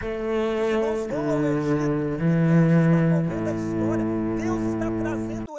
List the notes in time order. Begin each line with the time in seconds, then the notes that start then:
0.00 A3
1.11 D3
2.18 E3
3.28 A2